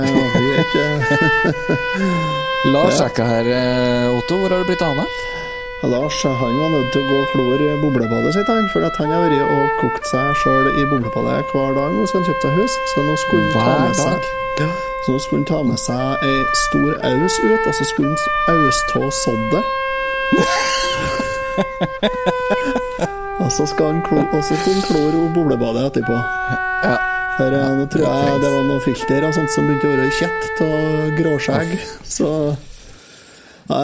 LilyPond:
\new Staff \with { instrumentName = "oboe" } { \time 4/4 \tempo 4 = 60 b'4 a'8 b'8 c''4 b'4~ | b'2 c''2 | e''4 a'4 d''4 c''4~ | c''1 |
d''4 a'4 d''4 c''4~ | c''2 b'4 g'4~ | g'2 fis'2 | b'4 a'2. | }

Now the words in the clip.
er greit. Lars La er ikke her, eh, Otto. Hvor har det blitt av han? Lars han var nødt til å gå og klore boblebadet sitt, han, for at han har vært og kokt seg sjøl i boblebadet hver dag nå siden han kjøpte seg hus. Så nå skulle han ta med seg ja, Så nå skulle han ta med seg ei stor aus ut, og så skulle han austå soddet. og så skal han klo, og så skulle han klore boblebadet etterpå. Ja. For ja, nå tror jeg det var noe filter og sånt som begynte å være kjett av gråskjegg. Så Nei